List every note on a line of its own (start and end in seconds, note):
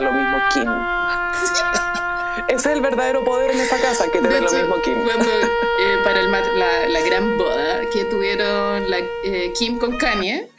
0.00 0.65 G4
0.65 2.63 F4
2.63 9.89 A#4
9.90 10.23 D#5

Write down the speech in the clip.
lo mismo Kim. Ese es el verdadero poder en esa casa, que te De dé lo mismo Kim. Cuando eh, para el la, la gran boda que tuvieron la, eh, Kim con Kanye,